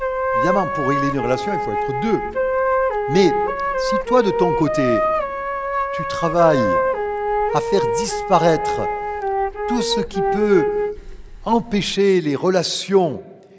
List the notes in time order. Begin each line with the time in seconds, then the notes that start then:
0.00 C5
0.56 C#5
1.16 G#4
2.34 C5
2.90 G#4
3.47 C#5
3.73 C5
4.05 A#4
4.63 D#5
5.20 C#5
6.37 C5
6.93 G#4
7.49 A#4
8.07 G#4
9.21 G4
9.54 G#4
9.77 A#4
10.13 G4
10.37 G#4